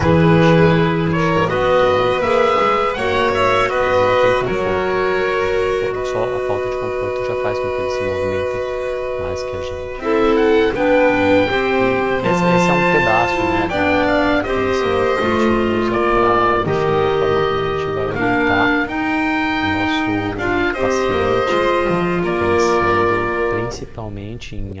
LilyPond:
<<
  \new Staff \with { instrumentName = "oboe" } { \time 4/4 \tempo 4 = 81 b'4. cis''8 dis''4 e''4 | fis''8 e''8 dis''4 cis''2 | dis''1~ | dis''4. e''8 fis''8 g''4.~ |
g''8 a''2 g''8 f''8 dis''8~ | dis''4. d''4 dis''4.~ | dis''8 f''4 g''2 f''8 | dis''2 d''2 | }
  \new Staff \with { instrumentName = "violin" } { \time 4/4 gis'4. ais'8 b'2 | cis''4 b'4 ais'2 | b'1~ | b'4. a'4 b'4 c''8~ |
c''2~ c''8 d''4 c''8~ | c''4. ais'2~ ais'8~ | ais'1 | c''2 ais'2 | }
  \new Staff \with { instrumentName = "clarinet" } { \time 4/4 e'2 fis'4 gis'4 | fis'1~ | fis'1~ | fis'4. e'4 d'4 g'8~ |
g'8 f'4. e'8 d'4 g'8~ | g'8 f'2 g'4.~ | g'8 d'4 dis'2 f'8 | g'4 f'2. | }
  \new Staff \with { instrumentName = "double bass" } { \time 4/4 e2 b4 ais8 gis8 | ais4 b4 fis2 | b1~ | b4. c'4 b4 c'8~ |
c'8 f4 f'4 b4 c'8 | ais8 a4 ais4 dis4.~ | dis8 ais4 dis'2 d'8 | c'8 ais8 gis8 f8 ais2 | }
>>